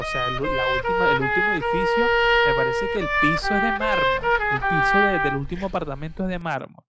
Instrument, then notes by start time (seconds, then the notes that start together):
oboe
0.00 D#5
0.43 C5
0.83 A#4
1.20 G#4
1.60 A#4
3.00 D5
3.42 G4
3.79 C5
4.22 A#4
4.39 G#4
4.61 G4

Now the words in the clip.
O sea, el, la última, el último edificio me parece que el piso es de mármol. El piso del último apartamento es de mármol.